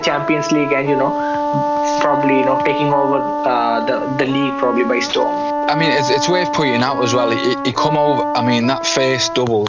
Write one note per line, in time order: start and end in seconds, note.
0.00 0.84 E4
0.84 4.27 D4
4.28 5.14 C#4
5.15 6.86 D4
6.87 7.73 C#4
7.75 8.61 D4
8.61 9.44 E4